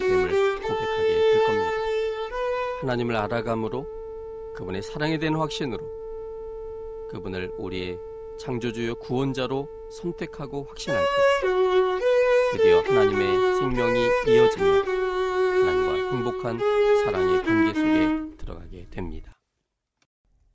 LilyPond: \new Staff \with { instrumentName = "violin" } { \time 4/4 \tempo 4 = 105 fis'8 g'8 a'2. | b'4 a'2.~ | a'1~ | a'1~ |
a'2. cis''4 | fis'4 b'4 a'8 g'8 fis'4 | b'4 a'8 g'8 fis'2~ | fis'4 gis'4 fis'8 e'8 dis'4 | }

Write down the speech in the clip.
됨을 고백하게 될 겁니다. 하나님을 알아감으로 그분의 사랑에 대한 확신으로 그분을 우리의 창조주요 구원자로 선택하고 확신할 때 드디어 하나님의 생명이 이어지며 하나님과 행복한 사랑의 관계 속에 들어가게 됩니다.